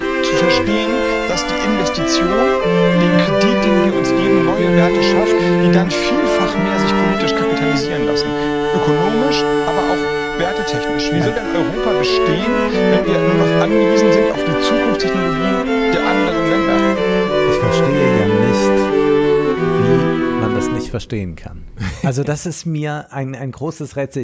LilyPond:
<<
  \new Staff \with { instrumentName = "violin" } { \time 4/4 \tempo 4 = 92 c''4 f''2 e''4 | d''2 c''2~ | c''4 d''4 e''4. f''8 | fis''1~ |
fis''2. e''8 d''8 | cis''8 d''8 c''4 d''4 e''4 | f''4 e''4 d''4 c''4 | b'4 a'4 g'4 fis'4 | }
  \new Staff \with { instrumentName = "violin" } { \time 4/4 g'4 c''4 d''4. c''8~ | c''4 b'4 g'4 a'4~ | a'4 f'4 ais'4 a'4~ | a'1~ |
a'2 d''8 cis''8 b'8 a'8 | gis'4 a'4 g'2 | a'8 b'8 c''4. b'4 a'8~ | a'8 g'4 fis'4 e'4 dis'8 | }
  \new Staff \with { instrumentName = "viola" } { \time 4/4 e'2 d'4 e'8 g'8 | a'8 d'8 g'8 f'8 e'4 f'4~ | f'4 d'2 cis'4 | d'1~ |
d'4. e'8 fis'4 b4 | e'2 d'4 c'4~ | c'8 d'8 e'4 a'8 fis'8 g'8 d'8~ | d'4.~ d'16 c'16 b2 | }
  \new Staff \with { instrumentName = "cello" } { \time 4/4 c'8 b8 a4 b4 c'4 | f4 g4 c4 f8 g8 | a16 f8. ais8 a8 g4 a4 | d1 |
d'4. cis'8 b8 a8 gis8 fis8 | e4 a4 b4 c'8 b8 | a4. g8 fis8 d8 e8 fis8 | g4 d4 e4 b,4 | }
>>